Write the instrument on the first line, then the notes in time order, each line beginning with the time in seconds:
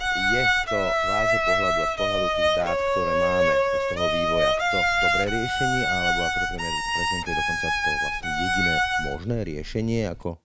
violin
0.00 F#5
0.66 E5
1.97 D#5
2.66 C#5
3.96 D#5
4.59 F5
5.27 F#5
6.58 A#5
7.26 G#5
8.22 F#5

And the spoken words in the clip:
Je to z vášho pohľadu a z pohľadu tých dát, ktoré máme z toho vývoja, to dobré riešenie, alebo ako to premiér prezentuje dokonca to vlastne jediné možné riešenie, ako